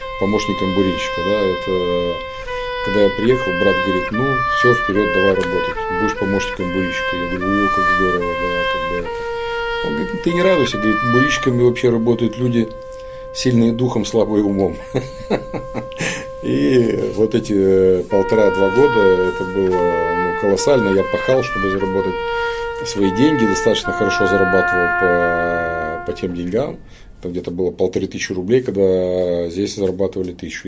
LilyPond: \new Staff \with { instrumentName = "oboe" } { \time 4/4 \tempo 4 = 73 c''2. b'4 | c''4 d''4 c''8 b'8 a'8 b'8 | c''4 d''4 c''4 ais'4~ | ais'8 c''8 d''4 c''2~ |
c''1~ | c''2 ais'2 | a'4 ais'8 c''8 d''8 ais'4. | a'4 f'2. | }